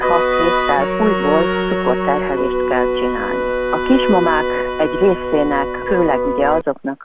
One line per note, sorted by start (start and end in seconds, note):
0.00 0.76 B3
0.00 6.61 F#4
0.00 0.78 B4
0.00 0.75 D#5
0.76 2.32 F#3
0.76 2.34 A#4
0.76 2.32 C#5
2.32 5.83 B2
2.32 6.61 B4
2.32 6.61 D#5
5.84 6.61 B3